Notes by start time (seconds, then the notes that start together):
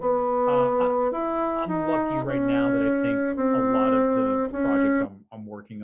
0.00 B3
1.11 E4
1.68 D#4
2.26 C#4
3.36 C4
4.51 C#4